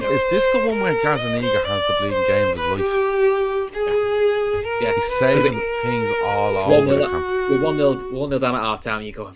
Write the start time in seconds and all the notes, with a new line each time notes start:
0.00 C5
0.71 A#4
1.15 D#5
1.41 C5
1.64 D5
2.09 C5
2.55 B4
2.76 G4
3.73 G#4
4.63 A#4
5.09 B4
5.51 A#4
6.68 G#4
6.90 F#4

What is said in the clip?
know. Is this the one where Gazaniga has the bleeding game of his life? Yeah, yeah. He's saving it- things all over 1-0 the camp. Well, one 0 one 0 down at half time. You go,